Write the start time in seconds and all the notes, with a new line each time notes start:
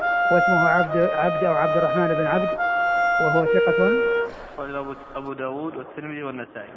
0.00 F5
0.88 D#5
2.57 F5
3.42 A#4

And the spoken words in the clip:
واسمه عبد عبد أو عبد الرحمن بن عبد وهو ثقة. أخرج أبو داود والترمذي والنسائي.